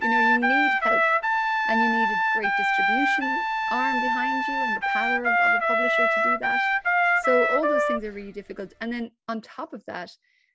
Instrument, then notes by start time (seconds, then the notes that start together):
trumpet
0.00 A5
0.41 G5
0.81 E5
1.22 A5
2.42 G5
3.21 A5
4.81 G5
5.24 F5
5.60 E5
6.42 G5
6.84 F5
7.23 E5
7.62 D5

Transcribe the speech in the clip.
You know, you need help and you need a great distribution arm behind you and the power of, of a publisher to do that. So all those things are really difficult. And then on top of that,